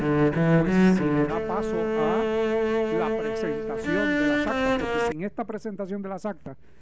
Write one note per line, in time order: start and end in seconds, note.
0.00 0.32 D3
0.35 0.65 E3
0.65 0.97 F#3
0.98 1.29 D3
1.29 3.84 A3
3.84 4.47 D4
4.47 4.79 C4
4.80 5.12 A#3